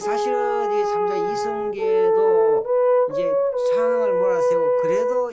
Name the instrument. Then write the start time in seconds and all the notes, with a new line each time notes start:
horn
0.00 G#4
1.78 A4
2.65 B4
3.10 C#5
3.53 B4